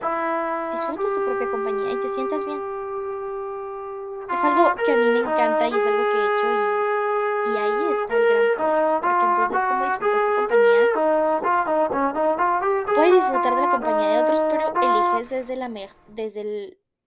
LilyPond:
\new Staff \with { instrumentName = "trombone" } { \time 4/4 \tempo 4 = 126 e'2 g'2~ | g'1~ | g'4 f'4 ais'4 dis'4 | gis'1~ |
gis'4 ais'4 dis'4 f'4 | fis'4 gis'4 ais'4 dis'4 | f'8 dis'8 cis'8 dis'8 f'8 g'8 gis'8 fis'8 | f'4 dis'2 f'4 | }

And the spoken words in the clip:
disfrutes tu propia compañía y te sientas bien. Es algo que a mí me encanta y es algo que he hecho y, y ahí está el gran poder, porque entonces como disfrutas tu compañía, puedes disfrutar de la compañía de otros, pero eliges desde la, desde